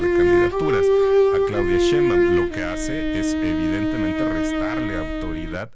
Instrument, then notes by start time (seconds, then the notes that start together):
viola
0.00 F4
0.50 G4
1.53 F4
2.50 D#4